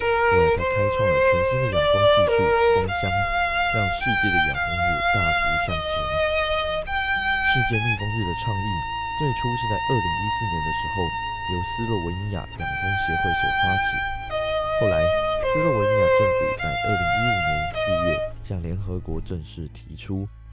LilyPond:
\new Staff \with { instrumentName = "violin" } { \time 4/4 \tempo 4 = 105 ais'4 c''2 d''4 | ais'4 f''2 g''4 | f''2 dis''2 | g''4. gis''8 ais''2~ |
ais''1~ | ais''2 g''2~ | g''4 dis''2 c''4~ | c''4 f''2 dis''4 | }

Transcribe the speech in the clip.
后来他开创了全新的养蜂技术——蜂箱，让世界的养蜂业大幅向前。世界蜜蜂日的倡议最初是在二零一四年的时候，由斯洛维尼亚养蜂协会所发起。后来，斯洛维尼亚政府在二零一五年四月向联合国正式提出，